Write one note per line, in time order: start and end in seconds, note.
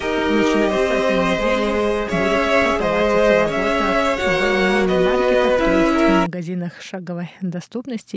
0.00 0.70 D#4
0.00 1.39 G4
0.00 0.69 A#4
0.00 2.09 D#5
0.69 1.37 C4
0.69 2.08 C5
1.37 2.07 G#3
1.37 4.17 G#4
2.08 2.78 C#4
2.08 2.78 C#5
2.08 2.81 E5
2.78 3.48 G#3
2.78 3.46 C5
2.78 3.50 D#5
3.46 4.18 C#4
3.46 4.85 C#5
3.46 4.17 E5
4.17 4.89 A#3
4.17 5.56 F#4
4.17 4.86 F#5
4.87 5.59 B3
4.87 5.92 B4
4.87 5.57 D#5
5.57 6.26 C#4
5.57 6.26 E4
5.57 6.26 E5
5.94 6.26 A#4